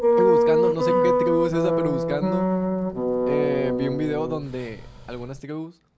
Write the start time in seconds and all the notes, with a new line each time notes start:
0.00 A#3
0.76 B3
1.49 E3
2.20 F#3
2.92 B2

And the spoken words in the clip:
Y buscando, no sé qué tribu es esa, pero buscando, eh, vi un video donde algunas tribus